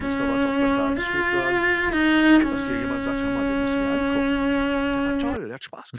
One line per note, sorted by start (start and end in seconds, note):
0.00 0.96 C#4
0.96 1.92 F4
1.92 2.41 D#4
2.43 5.35 C#4